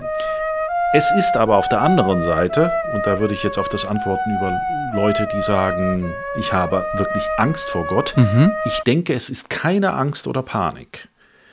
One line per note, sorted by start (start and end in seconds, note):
0.00 0.67 D#5
0.67 1.38 F5
1.44 2.09 F#5
2.09 2.44 D#5
2.48 2.82 E5
2.82 3.18 D#5
3.19 3.90 C#5
3.91 4.92 F#5
4.92 5.25 E5
5.25 5.96 D#5
6.00 6.69 C#5
6.69 7.40 D#5
7.41 8.11 C#5
8.12 8.82 D#5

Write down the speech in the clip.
Es ist aber auf der anderen Seite, und da würde ich jetzt auf das antworten über Leute, die sagen, ich habe wirklich Angst vor Gott. Mhm. Ich denke, es ist keine Angst oder Panik.